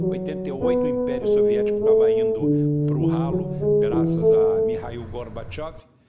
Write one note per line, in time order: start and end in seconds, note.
0.00 0.60 F#3
0.60 1.20 B3
1.21 1.80 G#3
1.80 2.39 A3
2.39 2.98 D3
2.98 3.28 E3
3.30 3.60 F#3
3.60 3.90 G#3
3.92 4.20 E3
4.20 4.80 A3